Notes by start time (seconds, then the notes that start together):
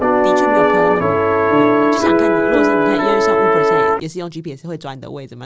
0.00 B3 D4 F#4 D5
0.51 G#4
0.99 C#4 E4 A4 C#5
1.49 D4
1.99 E4 G#4 B4
2.51 D4
2.98 C#4 A4